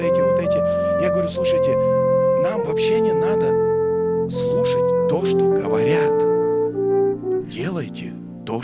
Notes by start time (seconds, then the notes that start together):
0.00 C5
0.43 D5
1.34 C5
2.55 A#4
2.65 A4
4.32 B4
5.18 G4
5.63 A4
6.73 G4
7.22 F#4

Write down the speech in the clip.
эти, вот эти. Я говорю, слушайте, нам вообще не надо слушать то, что говорят. Делайте то,